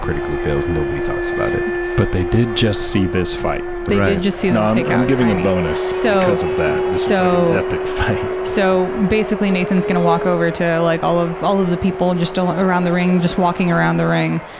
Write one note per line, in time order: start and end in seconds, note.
0.02 4.71 F4
4.71 9.41 F#4
9.43 10.59 G#4
10.59 14.10 F#4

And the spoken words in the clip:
critically fails, nobody talks about it. But they did just see this fight. They Right. did just see No, them I'm, take I'm out giving Tiny. a bonus So- because of that. This so- is like an epic fight. So basically, Nathan's gonna walk over to like all of all of the people just around the ring, just walking around the ring,